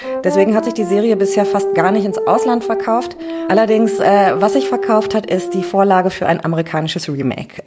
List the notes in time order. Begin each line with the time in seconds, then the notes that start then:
0.01 C4
0.23 D4
0.53 E4
0.77 F4
1.04 G4
2.08 A4
2.60 G4
2.87 F4
3.15 E4
3.65 G4
5.23 F4